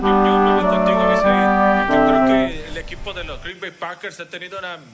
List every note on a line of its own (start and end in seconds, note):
0.00 0.59 G3
0.00 0.62 B3
0.00 0.93 D4
0.00 0.61 G4
0.59 1.21 F#3
0.59 1.24 A3
0.59 1.84 D5
0.93 1.22 A4
1.22 1.84 G3
1.22 1.86 B3
1.22 2.46 G4
1.86 2.17 D3
1.86 2.47 C4
1.86 2.50 E5
2.17 2.48 C3